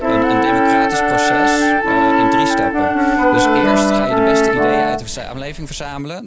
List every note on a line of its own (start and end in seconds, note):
0.00 0.45 C4
0.00 0.89 E4
0.00 3.17 A4
0.00 0.23 E5
0.23 0.44 F#5
0.44 0.90 C#4
0.44 0.89 G5
0.89 1.80 D4
0.89 1.81 D4
0.89 1.57 F#5
1.60 1.80 G5
1.80 2.72 C#4
1.80 2.73 E4
1.80 2.49 A5
2.49 2.71 G5
2.72 2.94 D4
2.72 4.07 D4
2.72 3.63 F#5
2.94 3.16 C#4
3.17 3.40 B3
3.17 4.08 B4
3.43 3.61 A3
3.61 4.07 G3
3.61 4.54 E5
4.07 4.52 A3
4.07 4.52 C#4
4.07 5.01 A4
4.52 4.98 D3
4.52 5.00 A3
4.52 5.01 F#5